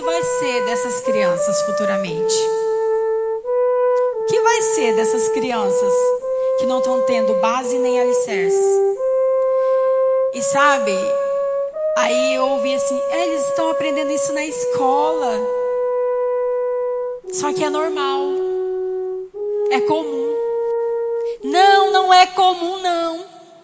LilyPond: \new Staff \with { instrumentName = "horn" } { \time 4/4 \tempo 4 = 87 b'4. c''8 d''4 a'4~ | a'4 b'4 a'2 | b'4 c''2 b'4 | g'4 c''2 cis''4~ |
cis''4 dis''4 cis''2~ | cis''4 b'2.~ | b'4 fis'2. | gis'4 ais'2 gis'4 | }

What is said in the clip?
vai ser dessas crianças futuramente? O que vai ser dessas crianças que não estão tendo base nem alicerce? E sabe, aí eu ouvi assim: é, eles estão aprendendo isso na escola. Só que é normal. É comum. Não, não é comum, não.